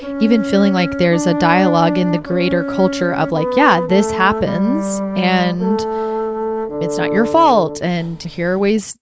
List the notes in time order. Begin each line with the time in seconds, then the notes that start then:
0.00 C#4
1.10 D4
2.24 C#4
3.33 B3
3.87 A3
4.44 G3
5.59 A3
6.68 D3